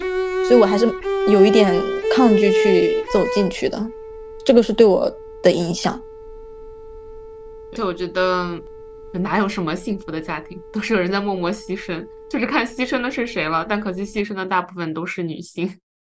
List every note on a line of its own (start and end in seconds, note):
0.00 1.01 F#4
1.03 2.02 G4
2.02 3.04 A4
3.06 3.55 B4
3.55 14.21 A4